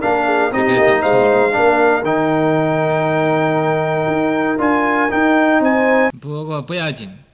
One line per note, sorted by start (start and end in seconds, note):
0.00 0.51 A#3
0.00 0.51 D4
0.00 0.25 A#4
0.00 0.52 F5
0.25 0.51 G#4
0.51 0.76 C4
0.51 1.51 D#4
0.51 1.01 G4
0.51 1.02 D#5
0.76 1.01 A#3
1.01 1.55 G#3
1.01 1.52 C5
1.01 2.03 F5
1.51 2.03 A#3
1.51 2.02 D4
1.51 5.61 A#4
2.03 4.06 D#3
2.03 4.58 D#4
2.03 4.59 G5
4.07 4.58 D#4
4.58 5.09 D4
4.58 5.09 F4
4.58 5.11 G#5
5.09 6.10 D#4
5.09 5.60 D#4
5.09 5.62 G5
5.60 6.10 C4
5.60 6.10 C5
5.60 6.10 G#5